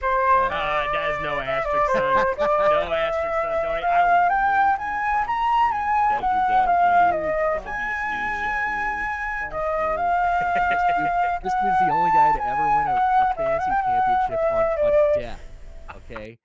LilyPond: \new Staff \with { instrumentName = "flute" } { \time 4/4 \tempo 4 = 126 c''4 d''2 e''8 d''8 | c''4 d''4 e''2 | f''4 g''4 gis''4 ais''4 | gis''4 fis''4 f''4 dis''4 |
gis''1 | dis''4 f''2. | fis''4 a''4 gis''4 fis''4 | e''8 fis''16 g''16 fis''4 e''4 d''4 | }